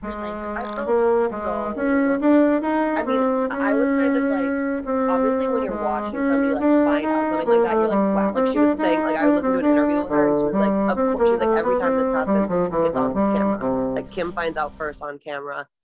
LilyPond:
\new Staff \with { instrumentName = "bassoon" } { \time 4/4 \tempo 4 = 137 gis2 ais4 gis4 | cis'4 d'4 dis'4 c'4 | cis'2. c'4~ | c'4 gis4 cis'4 d'4 |
dis'4 ais8 a8 g4 c'8 d'8 | dis'4 d'8 c'8 d'4 d4 | g4 c'8 ais8 a8 b8 c'4 | g8 f8 e8 c8 g4 c4 | }